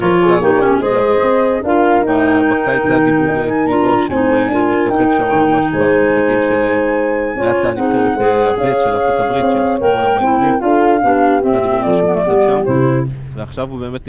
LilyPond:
<<
  \new Staff \with { instrumentName = "flute" } { \time 4/4 \tempo 4 = 147 cis''2 dis''2 | f''4 g''2.~ | g''8 gis''8 ais''4 gis''2 | g''2 gis''2~ |
gis''2. fis''4~ | fis''4 f''2. | g''2 f''2 | e''4 d''2 c''4 | }
  \new Staff \with { instrumentName = "horn" } { \time 4/4 ais'8 gis'8 g'4 c''2 | ais'1~ | ais'2 c''4 ais'4~ | ais'2 c''2~ |
c''2 cis''4 gis'4 | c''4 cis''2.~ | cis''4 c''8 ais'8 a'4 g'4~ | g'4 a'4 g'2 | }
  \new Staff \with { instrumentName = "clarinet" } { \time 4/4 f'4 dis'8 cis'8 gis'2 | f'4 dis'2.~ | dis'4 f'4 dis'4 f'4 | dis'1~ |
dis'2 f'4 dis'4 | gis'1 | ais'4 e'4 f'4 d'4 | c'4. b16 a16 b4 e'4 | }
  \new Staff \with { instrumentName = "tuba" } { \time 4/4 f4 ais4 gis4 c'4 | d'4 dis'2 dis4 | dis'4 d'4 c'4 d'4 | dis'4 dis4 gis2~ |
gis2 cis'4 c'4 | gis4 cis'2 c'4 | ais4 c'4 d'4 b4 | c'4 f4 g4 c4 | }
>>